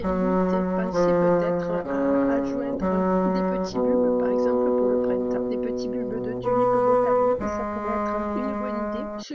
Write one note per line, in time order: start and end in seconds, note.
0.03 0.91 F#3
0.91 1.83 F3
1.83 2.75 C#3
2.80 3.70 F#3
3.70 6.42 B2
6.42 7.35 B3
7.39 9.23 G#3